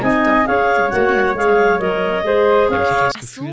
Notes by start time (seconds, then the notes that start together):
0.00 C4 D#4 D#5 G#5
0.45 C#4 G#4 C#5 F5
0.90 A#3 F#4 F#5
1.34 G#3 G#4 F5
1.78 F#3 A#4 D#5
2.23 G#3 G#4 C5
2.68 C#4 C#5 F5